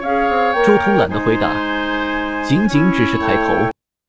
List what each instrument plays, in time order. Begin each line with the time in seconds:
0.00 bassoon C#4, clarinet G#4, oboe C#5, flute F5
0.29 bassoon C4
0.52 bassoon A#3, clarinet A#4, flute G5
1.07 bassoon G#3, clarinet D#4, oboe C5, flute G#5
2.65 bassoon C#4, clarinet E4, oboe C#5
3.19 bassoon A3, flute G5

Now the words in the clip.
周通懒得回答，仅仅只是抬头，